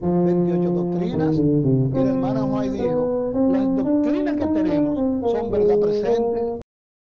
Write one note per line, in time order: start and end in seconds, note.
0.02 1.12 F3
1.13 1.35 D#3
1.35 1.62 D3
1.62 1.90 C3
1.93 2.76 C4
2.78 3.33 B3
3.33 3.84 C4
3.84 4.39 D4
4.40 4.68 D#4
4.68 4.95 D4
4.95 5.22 C4
5.22 5.49 A#3
5.50 6.05 G#3
6.05 6.60 A#3